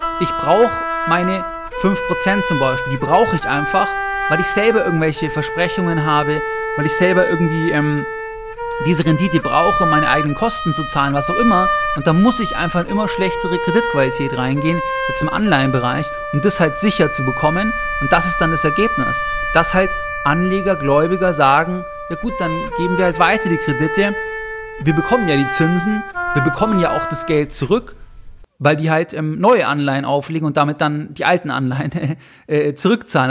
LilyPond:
\new Staff \with { instrumentName = "oboe" } { \time 4/4 \tempo 4 = 70 e'2 b'4. a'8 | g'2 a'2~ | a'2 ais'8 c''8 d''4 | dis''4 d''4 dis''4 ais'4~ |
ais'4 c''4 d''2~ | d''1~ | d''2 c''8 ais'8 a'4~ | a'4 g'4. f'8 e'4 | }